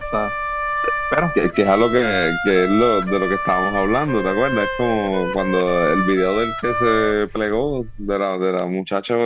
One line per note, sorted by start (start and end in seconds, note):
0.00 1.53 D5
1.53 2.01 E5
2.01 2.52 F5
2.54 3.05 E5
3.06 4.07 D5
4.07 5.09 C5
5.12 5.36 B4
5.36 5.62 C5
5.66 6.15 D5
6.15 6.62 E5
6.62 7.14 D5